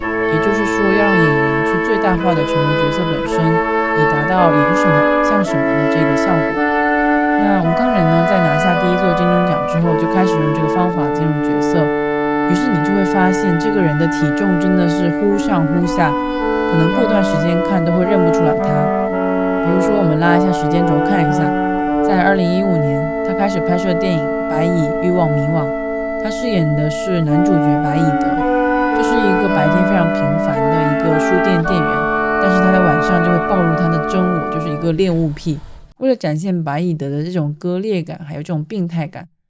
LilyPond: <<
  \new Staff \with { instrumentName = "flute" } { \time 4/4 \tempo 4 = 55 cis''2 b'4 cis''4 | d''4 e''4 fis''4 e''4 | d''4 cis''4 fis''2~ | fis''2.~ fis''8 e''8~ |
e''2~ e''8 fis''4.~ | fis''8 e''2.~ e''8~ | e''4 fis''2 e''4~ | e''4 d''2. | }
  \new Staff \with { instrumentName = "oboe" } { \time 4/4 a'2 b'4 a'4 | gis'4 a'2 b'4~ | b'4 a'2.~ | a'2~ a'8 b'4.~ |
b'8 a'2.~ a'8~ | a'1~ | a'2 b'2 | a'8 g'8 fis'2. | }
  \new Staff \with { instrumentName = "clarinet" } { \time 4/4 e'1 | d'4 e'4 d'4 b4~ | b4 e'4 d'2~ | d'1~ |
d'8 cis'8 b8 cis'4 d'4.~ | d'8 cis'2.~ cis'8~ | cis'4 d'2. | cis'4 a2. | }
  \new Staff \with { instrumentName = "bassoon" } { \time 4/4 a,4 a4 gis4 a4 | b4 cis'4 d'4 gis4~ | gis4 a4 d2~ | d4 d'4 cis'8 b8 a8 g8 |
e8 a8 g8 fis8 e8 d8 e8 fis8 | d8 a2.~ a8~ | a4 d'8 cis'8 b8 a8 g4 | a4 d2. | }
>>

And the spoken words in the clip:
也就是说，要让演员去最大化的成为角色本身，以达到演什么像什么的这个效果。那吴康仁呢，在拿下第一座金钟奖之后，就开始用这个方法进入角色。于是你就会发现，这个人的体重真的是忽上忽下，可能过段时间看都会认不出来他。比如说，我们拉一下时间轴看一下，在二零一五年，他开始拍摄电影《白蚁欲望迷惘》，他饰演的是男主角白蚁德，这是一个白天非常平凡的一个书店店员，但是他在晚上就会暴露他的真我，就是一个恋物癖。为了展现白以德的这种割裂感，还有这种病态感。